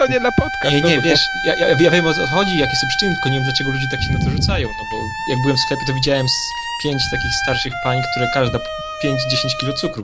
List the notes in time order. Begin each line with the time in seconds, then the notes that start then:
0.00 G5
4.64 A5
6.13 A#5
6.91 G5
7.70 F5
8.42 D#5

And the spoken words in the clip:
to nie dla podcast. Nie, nie, dobra. wiesz, ja, ja, ja wiem o co chodzi, jakie są przyczyny, tylko nie wiem dlaczego ludzie tak się na to rzucają, no bo jak byłem w sklepie, to widziałem z pięć takich starszych pań, które każda 5-10 kilo cukru